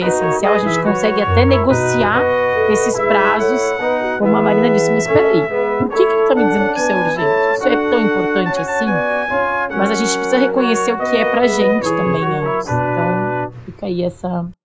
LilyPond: <<
  \new Staff \with { instrumentName = "trumpet" } { \time 4/4 \tempo 4 = 142 b'8 cis''8 dis''8 e''8 cis''2 | b'4 dis''2 e''4 | fis''2 e''2~ | e''2 cis''4 fis''4 |
gis''4 a''4 fis''2 | a''16 gis''16 a''8 gis''2 fis''4~ | fis''4 cis''4 dis''4 e''8 dis''8 | cis''2 b'2 | }
  \new Staff \with { instrumentName = "horn" } { \time 4/4 fis'4 b'2 ais'4 | fis'4 b'2. | cis''4 b'8 fis'8 gis'2 | a'4 b'4 a'2 |
b'4 cis''4 a'2 | cis''4 d''4 cis''4 ais'4~ | ais'2 b'2~ | b'4 ais'4 fis'2 | }
  \new Staff \with { instrumentName = "trombone" } { \time 4/4 dis'4 gis'4 fis'4. e'8 | dis'4 fis'2 e'4~ | e'4 dis'4 b2 | cis'4 b4 e'4 d'4~ |
d'4 e'4 fis'2~ | fis'2 f'4 cis'4~ | cis'4 fis'2 b4 | gis'4 fis'8 e'8 d'2 | }
  \new Staff \with { instrumentName = "tuba" } { \time 4/4 b8 ais8 gis8 e8 fis4 fis,4 | b,4 b4 a4 gis4 | a4 b4 e2 | a4 gis4 a4 d'8 cis'8 |
b4 a4 d'2 | cis'4 b4 cis'4 fis4~ | fis2 b8 ais8 gis8 fis8 | e8 cis8 fis4 b,2 | }
>>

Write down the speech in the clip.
é essencial, a gente consegue até negociar esses prazos, como a Marina disse. Mas espera aí, por que que tu está me dizendo que isso é urgente? Isso é tão importante assim? Mas a gente precisa reconhecer o que é pra gente também antes. Então, fica aí essa